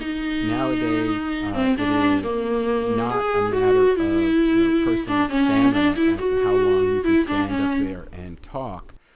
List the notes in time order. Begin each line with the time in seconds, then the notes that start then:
0.00 D#4
1.53 C4
1.77 D4
2.23 A#3
3.10 G#4
3.52 F#4
3.96 E4
5.07 D4
5.29 C#4
5.73 D4
5.95 E4
6.18 F#4
7.04 E4
7.27 D4
7.48 C#4